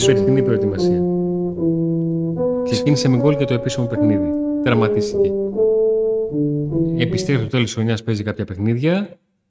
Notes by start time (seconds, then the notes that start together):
0.00 G3
0.77 F3
1.58 E3
2.36 B3
3.16 C#4
3.95 D4
4.71 G#3
5.12 G3
5.55 A3
6.31 D3
6.71 E3
7.08 F#3